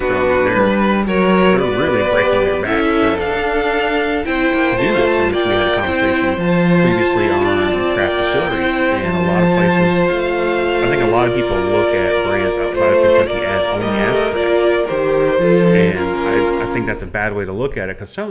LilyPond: <<
  \new Staff \with { instrumentName = "violin" } { \time 4/4 \tempo 4 = 113 b'2 cis''4 d''4~ | d''4 e''4 f''2 | g''4 a''16 f''16 a''8 g''2 | a''2. g''4~ |
g''4 a''2 f''4~ | f''4 d''2. | c''4 d''4 dis''4 d''4 | c''2 ais'2 | }
  \new Staff \with { instrumentName = "violin" } { \time 4/4 fis'4 b'4 ais'4 b'4~ | b'4 a'2. | c''2 d''4 c''4~ | c''2 d''2 |
c''1~ | c''4 ais'2. | c''4 ais'2.~ | ais'4 a'4 f'2 | }
  \new Staff \with { instrumentName = "viola" } { \time 4/4 d'2 fis'2 | g'4 e'4 d'2 | e'4 f'2 e'4 | f'1 |
e'4 f'2.~ | f'1~ | f'2 g'4 f'4 | g'4 f'8 dis'8 cis'2 | }
  \new Staff \with { instrumentName = "cello" } { \time 4/4 b4 g4 fis4 b4~ | b4 cis'4 d'2 | c'8 ais8 a4 ais4 c'4 | f4 f'8 e'8 d'8 c'8 ais4 |
c'4 f2 a4~ | a4 ais2. | a4 ais4 g8 a8 ais4 | dis4 f4 ais2 | }
>>